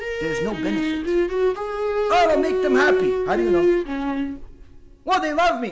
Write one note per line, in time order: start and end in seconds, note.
0.00 0.51 A#4
0.52 1.03 D#4
1.04 1.29 F4
1.29 1.55 F#4
1.55 2.32 G#4
2.32 3.33 F#4
3.33 3.85 F4
3.85 4.36 C#4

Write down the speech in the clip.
There's no benefit. Oh, it'll make them happy. How do you know? Well, they love me.